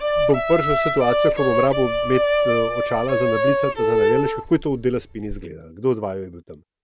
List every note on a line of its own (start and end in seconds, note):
0.00 0.33 D5
0.33 0.99 E5
0.99 1.34 D5
1.36 1.70 C#5
1.72 3.08 D5
3.08 3.74 C#5
3.74 4.43 A4